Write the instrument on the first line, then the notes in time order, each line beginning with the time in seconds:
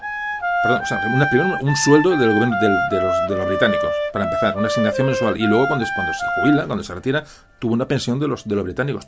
clarinet
0.00 G#5
0.40 F5
0.79 G5
1.66 A5
2.09 G5
2.50 F5
2.89 E5
3.28 D5
4.13 E5
4.54 D5
4.92 C5
5.39 F5
5.79 G5
6.18 F5